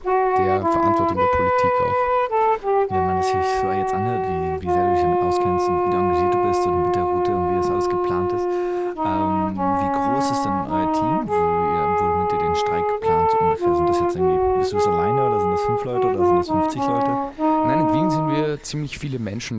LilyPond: \new Staff \with { instrumentName = "saxophone" } { \time 4/4 \tempo 4 = 104 fis'4 e'4 b'2 | a'8 g'8 fis'2. | f'1~ | f'2.~ f'8 dis'8~ |
dis'8 cis'2 dis'4 gis'8~ | gis'2~ gis'8 a'4 f'8~ | f'8 fis'4 gis'2 fis'8 | f'8 dis'8 cis'4 dis'2 | }